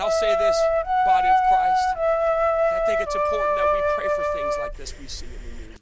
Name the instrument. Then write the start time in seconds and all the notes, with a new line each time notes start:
flute
0.00 E5
0.82 F#5
1.94 E5
3.05 D5